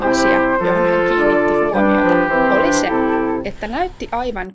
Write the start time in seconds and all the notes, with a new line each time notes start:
0.00 C3 E4 G4 C5
0.58 F3 F4 A4
1.15 D3 D5
1.72 G3 D4 G4 B4
2.03 F3
2.27 E3 C4 C5
2.59 D4
2.85 C3 E4 A4